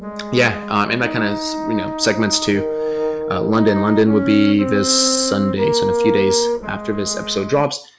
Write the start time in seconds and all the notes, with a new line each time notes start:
0.00 G#3
1.01 D#4
2.52 D#3
3.54 D#4
4.05 C#4
4.57 C4
5.56 A#3
6.61 G#3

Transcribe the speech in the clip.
yeah, um, and that kind of you know segments to uh, London. London would be this Sunday, so in a few days after this episode drops.